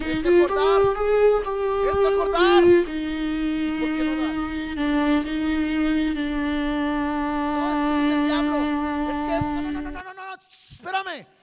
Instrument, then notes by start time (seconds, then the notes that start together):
viola
0.00 D#4
0.24 F4
0.48 G4
0.95 G#4
1.44 G4
2.37 F4
2.86 D#4
4.76 D4
5.24 D#4
6.15 D4